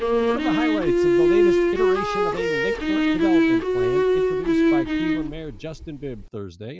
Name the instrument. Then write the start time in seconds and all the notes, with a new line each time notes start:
viola
0.00 A#3
0.38 D#4
0.83 F4
1.76 F#4
1.94 G#4
2.37 A#4
2.80 D#4
3.18 E4
3.61 F#4
4.45 E4
4.85 D#4